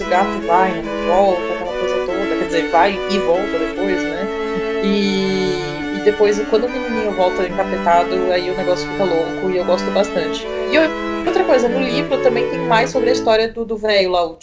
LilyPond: <<
  \new Staff \with { instrumentName = "violin" } { \time 4/4 \tempo 4 = 144 e''4 cis''4 d''4 cis''4 | d''4 e''4 fis''4 d''4 | e''4 fis''4 e''2 | fis''1 |
g''4 fis''4 e''2 | fis''2. e''4~ | e''4 d''4 e''4 cis''4 | d''4 cis''8 b'4. a'4 | }
  \new Staff \with { instrumentName = "violin" } { \time 4/4 b'4 a'4 b'4 a'4 | b'4 a'2 b'4 | a'1~ | a'1 |
b'4 fis'4 b'4 a'4~ | a'2. b'4 | a'4 b'2 a'4~ | a'8 gis'8 a'4. gis'8 e'4 | }
  \new Staff \with { instrumentName = "viola" } { \time 4/4 e'1 | fis'4 e'4 d'8 e'8 fis'4 | e'4 d'4 cis'2 | d'1~ |
d'2. cis'4 | d'1 | cis'4 fis'4 e'2 | d'8 e'8 fis'4 e'8. d'16 cis'4 | }
  \new Staff \with { instrumentName = "cello" } { \time 4/4 gis4 a4 gis4 a4 | b4 cis'4 d'8 cis'8 b4 | cis'4 d'4 a2 | d2 d'4 cis'4 |
b4 a4 g4 a4 | d2. g4 | a2 gis4 a8 cis'8 | fis8 e8 d4 e4 a,4 | }
>>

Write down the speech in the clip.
o gato vai, não volta, aquela coisa toda. Quer dizer, vai e volta depois, né? E, e depois, quando o menininho volta encapetado, aí o negócio fica louco e eu gosto bastante. E eu Outra coisa, no livro também tem mais sobre a história do velho lá, o